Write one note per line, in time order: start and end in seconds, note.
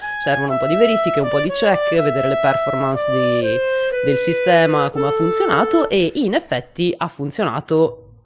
0.00 0.49 G#5
0.49 1.22 E5
1.22 1.47 D5
1.48 1.71 C#5
1.71 1.96 D5
1.96 2.94 E5
2.94 3.42 D5
3.42 3.91 C5
3.91 4.90 B4
4.93 5.92 A4